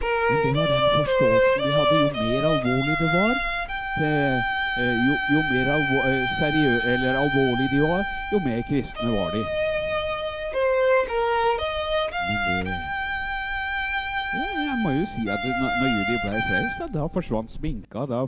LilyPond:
\new Staff \with { instrumentName = "violin" } { \time 4/4 \tempo 4 = 114 ais'4 d''4 c''4 d''4 | dis''4 f''2 g''4~ | g''1~ | g''1~ |
g''4 dis''2. | c''4 ais'4 dis''4 f''4 | g''1~ | g''4 f''2 g''4 | }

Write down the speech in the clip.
Men det var den forståelsen de hadde. Jo mer alvorlig det var, til, eh, jo, jo, mer alvor, eh, eller alvorlig de var, jo mer kristne var de. Men det ja, Jeg må jo si at når, Judy ble frelst, da, da, forsvant sminka, da